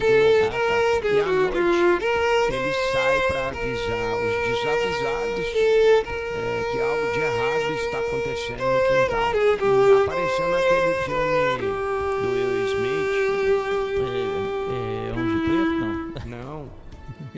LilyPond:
\new Staff \with { instrumentName = "violin" } { \time 4/4 \tempo 4 = 119 a'4 ais'4 gis'8 fis'8 f'4 | ais'4 c''2 ais'4~ | ais'2. a'4 | ais'1~ |
ais'4 c''4 ais'8 gis'8 g'4 | c''2 b'4 g'4~ | g'1~ | g'2 e'2 | }